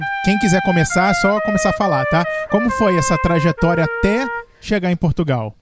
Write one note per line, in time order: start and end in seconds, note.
0.00 0.89 G5
0.89 1.34 F5
1.35 1.80 D#5
1.80 2.23 D5
2.23 2.45 D#5
2.49 2.68 D5
2.68 3.57 C5
3.57 4.47 A#4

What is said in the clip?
Quem quiser começar, é só começar a falar, tá? Como foi essa trajetória até chegar em Portugal?